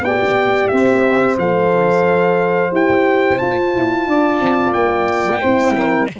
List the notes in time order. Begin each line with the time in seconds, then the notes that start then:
0.00 B3 G4 D5 G5
0.68 C4 C5 E5
1.37 F3 A4 F5
2.71 E4 G4 G5
3.37 F4 A5
3.74 E4
4.06 D4 D5
4.40 C4
4.73 A#3 G5
5.39 C4 E4 C5
5.76 A#4